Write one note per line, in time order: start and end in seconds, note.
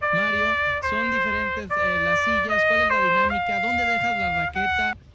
0.01 0.82 D5
0.82 1.64 C5
1.69 2.49 D5
2.49 2.90 D#5
2.90 3.29 C5
3.29 4.53 F5
4.54 4.93 F#5